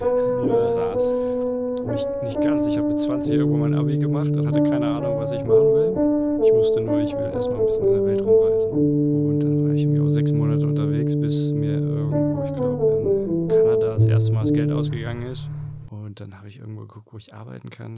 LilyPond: \new Staff \with { instrumentName = "tuba" } { \time 4/4 \tempo 4 = 129 b4 ais4 b2 | cis'4 d'2 d4~ | d4.~ d16 d'4 cis'4 a16~ | a8. d'4 a4 d'8 cis'8 b16~ |
b16 a8 g4 a4 d4~ d16~ | d1~ | d2 d'8 cis'8 b8 a8 | g8 e8 a4 a,4 d4 | }